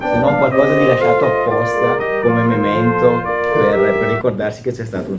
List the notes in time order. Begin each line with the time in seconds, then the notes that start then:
0.00 B3 D4 D5 G5
0.27 F5
0.49 C4 G4 C5 D#5
0.77 A#3
0.99 A3 F4 F5
1.23 D#5
1.49 A#3 A#4 D5
1.73 G#3
1.99 G3 G4 D#5
2.23 F3 F4 D5
2.48 D#3 C5
2.73 F3 A4
3.22 A#3 A#4 D5
3.49 A3
3.72 G3 G4 E5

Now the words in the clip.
Se non qualcosa di lasciato apposta come memento per, per ricordarsi che c'è stato un